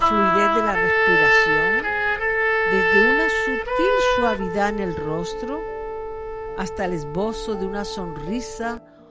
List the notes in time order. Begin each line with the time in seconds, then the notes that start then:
0.00 E4
0.73 A4
1.83 G#4
2.19 A4
3.66 B4
4.38 A4